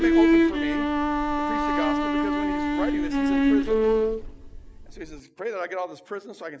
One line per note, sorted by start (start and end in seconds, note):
0.00 0.52 E4
0.52 3.10 D4
3.10 3.63 C#4
3.66 4.18 A3